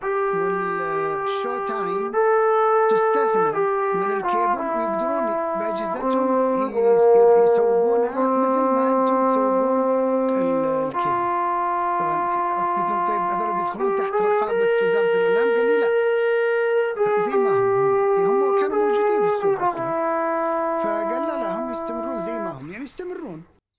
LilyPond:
\new Staff \with { instrumentName = "trombone" } { \time 4/4 \tempo 4 = 85 g'2. a'4~ | a'4 g'4 f'8 e'4.~ | e'8 c'4 ais2 c'8~ | c'2.~ c'8 f'8~ |
f'2.~ f'8 g'8 | gis'8 ais'2.~ ais'8 | gis'8 g'2 gis'4 g'16 f'16 | e'1 | }